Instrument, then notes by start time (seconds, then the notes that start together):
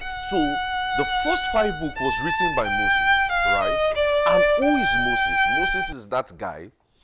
violin
0.00 F#5
1.95 A5
2.63 G5
3.29 F5
3.60 D#5
3.95 D5
4.61 G5